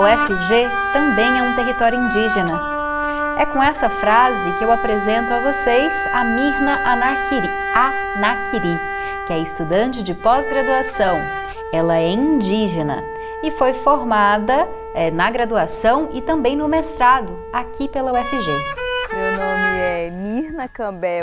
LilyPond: \new Staff \with { instrumentName = "oboe" } { \time 4/4 \tempo 4 = 96 d'8 fis'8 g'2 fis'4 | d'2 g'2~ | g'1~ | g'1~ |
g'8 a'4 g'4 a'4.~ | a'1~ | a'1~ | a'4 cis''4 b'8 a'8 gis'4 | }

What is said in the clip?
UFG também é um território indígena. É com essa frase que eu apresento a vocês a Mirna Anakiri, Anakiri, que é estudante de pós-graduação. Ela é indígena e foi formada é, na graduação e também no mestrado aqui pela UFG. Meu nome é Mirna Cambé